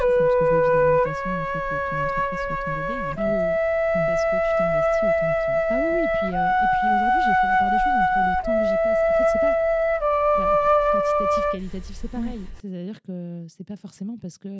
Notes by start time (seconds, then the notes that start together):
0.00 B4
1.04 C#5
3.16 E5
6.31 F#5
8.43 E5
10.00 D5